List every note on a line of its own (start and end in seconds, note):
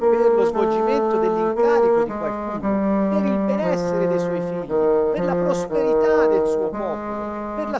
0.00 0.52 A#3
0.52 1.55 A3
1.55 2.06 A#3
2.07 2.59 G#3
2.61 3.61 G3
3.61 4.65 F3
4.68 5.16 D#3
5.16 5.68 F3
5.68 6.71 D#3
6.71 7.75 G#3